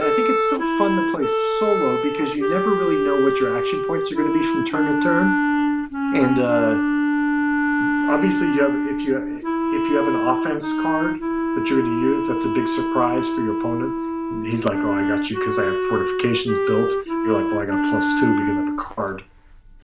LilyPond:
\new Staff \with { instrumentName = "clarinet" } { \time 4/4 \tempo 4 = 102 a'4 e'4 a'2 | g'2. e'4 | d'2 cis'4 d'4~ | d'1 |
e'2 dis'4 e'4~ | e'1~ | e'4 d'4 fis'2 | g'4 e'4 d'2 | }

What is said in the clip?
I think it's still fun to play solo because you never really know what your action points are going to be from turn to turn, and uh, obviously you have if you if you have an offense card that you're going to use, that's a big surprise for your opponent. He's like, "Oh, I got you because I have fortifications built." You're like, "Well, I got a plus two because I have a card."